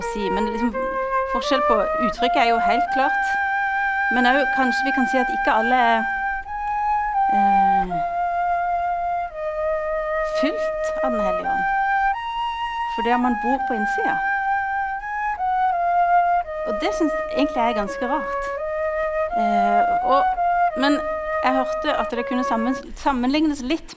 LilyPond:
\new Staff \with { instrumentName = "flute" } { \time 4/4 \tempo 4 = 84 ais'4 c''4 d''8 dis''8 f''4 | g''1~ | g''4 gis''4 g''4 f''4~ | f''4 dis''2. |
g''4 ais''4. gis''8 g''4~ | g''4 gis''8 fis''8 f''4 dis''4~ | dis''4 cis''4 dis''4 f''4 | fis''8 f''8 dis''2 cis''4 | }